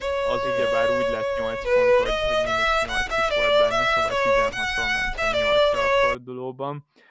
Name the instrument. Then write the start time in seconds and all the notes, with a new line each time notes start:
violin
0.01 C#5
1.64 B4
2.05 D#5
2.46 E5
2.88 F#5
3.10 E5
3.30 D5
3.70 E5
4.10 C#5
4.52 F#5
5.17 E5
5.33 D5
5.74 C#5